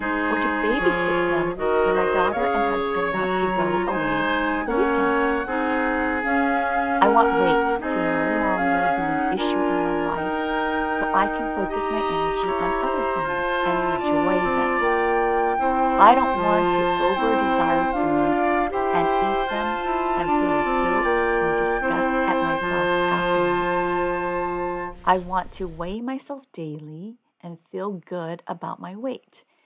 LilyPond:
<<
  \new Staff \with { instrumentName = "flute" } { \time 4/4 \tempo 4 = 77 c''4 cis''4 dis''4 f''8 cis''8 | ais''4 gis''4 fis''2 | f''4 fis''4 dis''4 f''8 fis''8 | gis''4 g''2 ais''4~ |
ais''4 a''2 g''4~ | g''4 a''4 g''4 f''4 | g''4 a''2 g''4~ | g''4 a''2. | }
  \new Staff \with { instrumentName = "oboe" } { \time 4/4 gis'2 ais'8 c''8 cis''4~ | cis''4 c''4 cis''4 gis'4~ | gis'4 ais'4 gis'2 | ais'2. dis''4 |
cis''8 c''4. d''2 | c''2.~ c''8 d''8 | c''2 d''2 | c''1 | }
  \new Staff \with { instrumentName = "clarinet" } { \time 4/4 dis'4 f'4 fis'4 gis'4 | fis'8 f'8 dis'4 cis'4 dis'4 | cis'2 dis'4 cis'8 dis'8 | f'4 dis'2 g'4~ |
g'4 f'2. | e'4 f'4 e'4 f'4 | g'4 f'2. | e'4 f'2. | }
  \new Staff \with { instrumentName = "bassoon" } { \time 4/4 gis4 f4 dis4 cis4 | fis4 gis4 ais4 c'4 | cis'4 ais4 c'4 cis'4 | d'4 dis'2. |
e'4 f'8 e'8 d'8 c'8 ais4 | c'4 f4 c'4 d'4 | e'4 f'8 e'8 d'8 c'8 ais4 | c'4 f2. | }
>>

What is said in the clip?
or to babysit them when my daughter and husband want to go away for the weekend. I want weight to no longer be an issue in my life so I can focus my energy on other things and enjoy them. I don't want to over desire foods and eat them and feel guilt and disgust at myself afterwards. I want to weigh myself daily and feel good about my weight